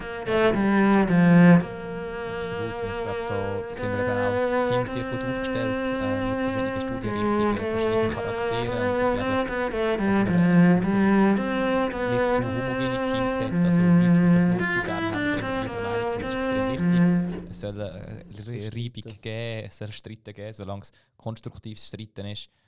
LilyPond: \new Staff \with { instrumentName = "cello" } { \time 4/4 \tempo 4 = 111 ais8 a8 g4 f4 ais4~ | ais2. b4~ | b4 c'2.~ | c'4 gis4 a4 ais4 |
b4 c'8 b8 a8 g8 f4 | g4 c'4 b4 c'4~ | c'4 f2 f'8 e'8 | d'8 c'8 ais4 c'4 f4 | }